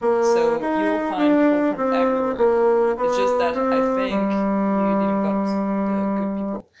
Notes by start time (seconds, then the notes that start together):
0.01 A#3
0.60 D#4
1.17 D4
1.76 C4
2.37 A#3
2.96 B3
3.53 C4
4.09 G3